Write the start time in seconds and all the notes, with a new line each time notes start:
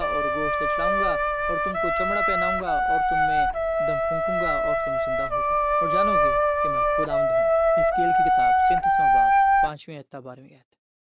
0.00 D5
1.73 E5
2.64 F#5
3.53 E5
5.29 D5
7.08 E5
7.91 F#5
8.81 G5